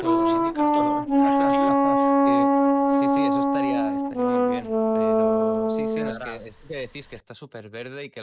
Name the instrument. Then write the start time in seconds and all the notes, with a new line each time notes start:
saxophone
0.00 E4
0.52 D4
1.04 C#4
4.11 B3
4.62 A3